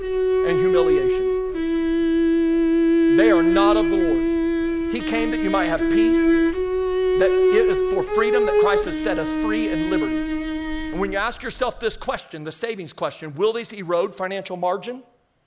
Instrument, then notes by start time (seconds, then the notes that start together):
viola
0.00 F#4
1.54 E4
4.99 D#4
5.79 E4
6.52 F#4
8.07 G#4
8.85 D#4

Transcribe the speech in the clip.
and humiliation. They are not of the Lord. He came that you might have peace, that it is for freedom that Christ has set us free and liberty. And when you ask yourself this question, the savings question, will this erode financial margin?